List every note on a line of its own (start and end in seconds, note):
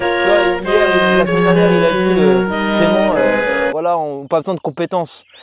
0.00 0.62 A#3
0.00 0.62 F4
0.00 0.61 A#4
0.00 0.58 C#5
0.63 0.93 G#3
0.63 1.25 F#4
0.63 1.25 C5
0.63 1.24 D#5
0.93 1.24 F#3
1.24 1.88 F3
1.24 1.87 G#4
1.24 2.49 C#5
1.24 1.55 C#5
1.55 2.17 B4
1.89 2.49 F#3
1.89 2.47 F#4
2.21 3.14 A#4
2.47 3.12 G3
2.47 3.40 D#4
2.47 3.12 D#5
3.13 3.43 G#3
3.13 3.72 G#4
3.13 3.72 B4
3.43 3.72 A#3
3.43 3.72 C#4